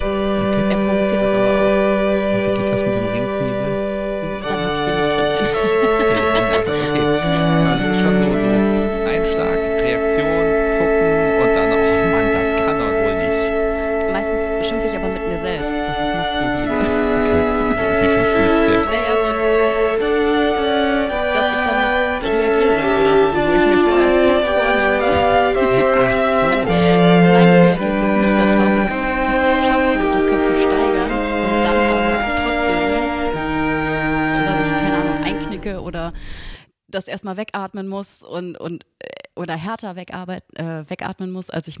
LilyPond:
<<
  \new Staff \with { instrumentName = "violin" } { \time 4/4 \tempo 4 = 54 d''1 | fis''4 e''4 fis''4. e''8~ | e''1~ | e''2 fis''4 e''4~ |
e''2 fis''4 g''4 | a''2 g''8 f''8 e''4 | f''4 g''2. | f''2 g''2 | }
  \new Staff \with { instrumentName = "violin" } { \time 4/4 b'1 | d''4 cis''4 d''4 a'4~ | a'1~ | a'2. gis'4 |
a'4 cis''4 d''2 | e''4 d''2 c''8 e''8 | d''8 c''8 b'4 c''4 g'4 | c''4 ais'2. | }
  \new Staff \with { instrumentName = "viola" } { \time 4/4 g'1 | a'2~ a'8 cis'8 d'4 | cis'1~ | cis'2 d'4 b4 |
cis'8 e'8 a'2 b'4 | a'8 g'8 f'4 g'2 | a'4 d'4 dis'2~ | dis'4 d'4 dis'4 d'4 | }
  \new Staff \with { instrumentName = "cello" } { \time 4/4 g1 | d4 a4 d8 e8 fis8 g8 | a1~ | a2 d'2 |
cis'4 a4 d'8 cis'8 b4 | cis'4 d'8 c'8 b4 c'4 | f4 g4 c'4 ais4 | gis4 ais4 dis2 | }
>>